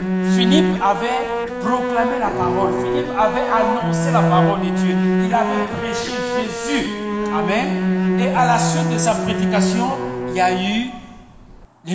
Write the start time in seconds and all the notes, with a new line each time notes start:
0.00 F#3
0.77 A#3
1.48 B3
2.30 B2
3.05 B3
3.81 E3
4.55 F#3
5.32 G#3
5.68 A#3
6.08 B3
6.45 A#3
6.85 G#3
7.58 F#3
8.35 E3
9.11 F#3
9.87 B2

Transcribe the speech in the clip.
Philippe avait proclamé la parole. Philippe avait annoncé la parole de Dieu. Il avait prêché Jésus. Amen. Et à la suite de sa prédication, il y a eu les